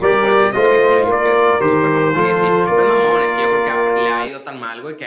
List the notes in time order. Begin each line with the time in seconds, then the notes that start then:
0.00 G3 G4 A#4 D5
0.51 A3 F4 C5 D#5
1.04 A#3 A#4
1.10 D5
1.60 D#3 G4 C5
2.14 F3 F4 A4
2.66 A#3 A#4 D5